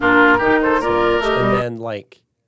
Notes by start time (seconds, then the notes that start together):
0.00 A#3 D4 F4 A#4
0.38 D#3 D#4 G4
0.61 A4 C5
0.80 A#3 F4 A#4 D5
1.19 A3 G4 D#5
1.40 G3